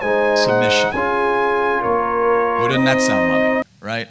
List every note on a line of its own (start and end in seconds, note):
0.00 0.92 G#3
0.00 0.94 D#4
0.00 0.91 C5
0.00 0.46 G#5
0.48 0.91 F#5
0.91 1.84 C#4
0.91 2.75 F4
0.91 1.80 G#4
0.91 1.82 G#5
1.80 2.75 A#3
1.80 2.71 A#4
1.80 2.72 C#5
2.72 3.62 C4
2.72 3.62 D#4
2.72 3.62 C5
2.72 3.62 D#5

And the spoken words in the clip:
submission. Doesn't that sound loving, right?